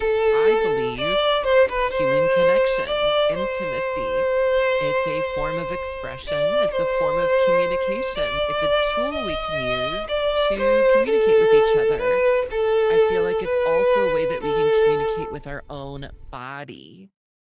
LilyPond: \new Staff \with { instrumentName = "violin" } { \time 4/4 \tempo 4 = 125 a'2 d''4 c''8 b'8 | c''2 d''4 c''4~ | c''1~ | c''4 d''4 c''2~ |
c''4 d''2 dis''4~ | dis''4 d''4 c''4 a'4~ | a'4 b'4 a'2 | b'2 a'2 | }